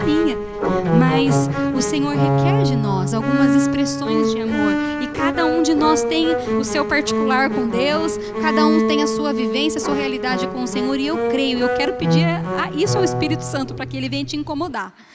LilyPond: \new Staff \with { instrumentName = "double bass" } { \time 4/4 \tempo 4 = 140 gis4. fis8 e8 dis8 cis8 cis'8 | gis4 cis2~ cis8 cis'8~ | cis'4. a4 d'4. | cis'8 b4 ais4 b8 a8 gis8~ |
gis8 a4 gis8 fis8 gis4 a8~ | a2. gis4 | fis4 gis4 ais4 b4 | e4 fis4 b,2 | }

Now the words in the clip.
minha. Mas o Senhor requer de nós algumas expressões de amor, e cada um de nós tem o seu particular com Deus, cada um tem a sua vivência, a sua realidade com o Senhor, e eu creio, e eu quero pedir isso ao Espírito Santo para que ele venha te incomodar,